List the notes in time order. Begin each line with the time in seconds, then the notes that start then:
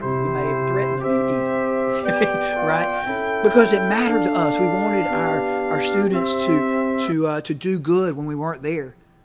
0.00 C3 E4 G4 C5
1.00 C4 G4 C5 E5
2.02 B3 D5 G5
2.55 F4
3.05 C#4 E4 A4
4.04 D4 F5
5.09 B3 G4
6.09 C4 E5